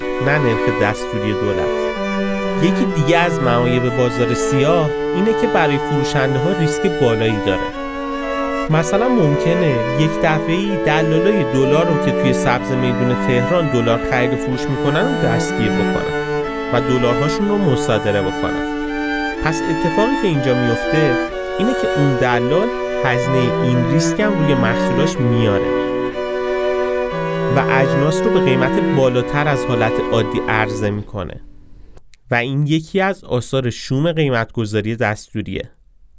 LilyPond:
<<
  \new Staff \with { instrumentName = "violin" } { \time 4/4 \tempo 4 = 62 b'4 d''2 e''4~ | e''4 fis''2.~ | fis''8 e''8 d''2 cis''4 | d''4 e''2 fis''4~ |
fis''4 e''4 fis''4. g''8 | a''4 g''4 fis''4 d''4~ | d''4 cis''4 b'4 d''4 | cis''2 b'2 | }
  \new Staff \with { instrumentName = "violin" } { \time 4/4 fis'4 b'2. | a'2.~ a'8 b'8 | cis''4 b'2 a'4~ | a'4 b'4 a'2~ |
a'1~ | a'4 d''4 cis''4 b'4~ | b'4 ais'4 fis'4 b'4~ | b'4 ais'4 fis'2 | }
  \new Staff \with { instrumentName = "viola" } { \time 4/4 d'4 fis'4 g'2 | cis'4 d'2. | cis'4 fis'4 e'2 | d'2 cis'4 d'4~ |
d'4 cis'4 d'2 | e'4 d'8 e'8 fis'2 | g'8 e'8 cis'8 d'16 e'16 d'4 fis'4 | g'4 fis'8 e'8 d'2 | }
  \new Staff \with { instrumentName = "cello" } { \time 4/4 b4. a8 g8 fis8 e4 | a4 d2 d'4 | ais4 b8 a8 gis4 a4 | fis4 g4 a4 d8 e8 |
fis8 d8 a4 d4 d'4 | cis'4 b4 ais4 b4 | e4 fis4 b,4 b4 | e4 fis4 b,2 | }
>>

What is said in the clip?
نه نرخ دستوری دولت. یکی دیگه از معایب بازار سیاه اینه که برای فروشنده ها ریسک بالایی داره. مثلا ممکنه یک دفعه دلالای دلار رو که توی سبز میدون تهران دلار خرید و فروش می‌کنن و دستگیر بکنن و دلارهاشون رو مصادره بکنن. پس اتفاقی که اینجا میفته اینه که اون دلال هزینه این ریسک هم روی محصولاش میاره. و اجناس رو به قیمت بالاتر از حالت عادی عرضه می‌کنه. و این یکی از آثار شوم قیمتگذاری دستوریه.